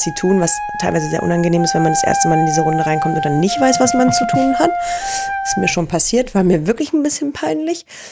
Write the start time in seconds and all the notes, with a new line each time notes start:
0.00 G#5
1.53 G5
3.45 F5
4.99 G5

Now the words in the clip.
sie tun, was teilweise sehr unangenehm ist, wenn man das erste Mal in diese Runde reinkommt und dann nicht weiß, was man zu tun hat. Ist mir schon passiert, war mir wirklich ein bisschen peinlich.